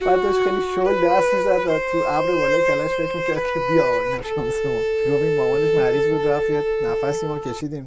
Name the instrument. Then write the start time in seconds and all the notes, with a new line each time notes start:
violin
0.00 F#4
0.84 B4
1.68 C5
3.35 B4
4.23 A4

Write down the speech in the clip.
بعد داشت خیلی شل دست می‌زد و تو ابر بالا کلش فکر می‌کرد که بیا آقا اینم شانس ما. گفت این مامالش مریض بود رفت یه نفسی ما کشیدیم.